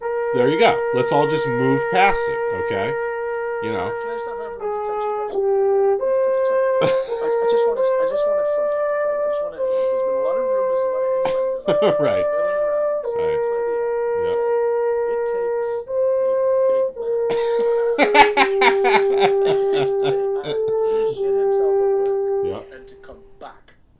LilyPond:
\new Staff \with { instrumentName = "horn" } { \time 4/4 \tempo 4 = 85 ais'1~ | ais'2~ ais'8 gis'4 g'8~ | g'8 c''4. ais'4 c''8 d''8~ | d''4. c''2~ c''8~ |
c''8 d''2 ais'4.~ | ais'2~ ais'8 c''4. | ais'4. gis'8 g'2~ | g'4 a'4 g'2 | }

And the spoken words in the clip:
so there you go. Let's all just move past it. Okay, you know. Can I just have everyone's attention? I just everyone's attention. Sorry. I, I just want to I just want to front up. Okay. I just want to. There's been a lot of rumors, a lot of innuendo. Right. Milling around. So Right. Let's clear the air. Okay. It takes a big man uh, to shit himself at work yep. and to come back.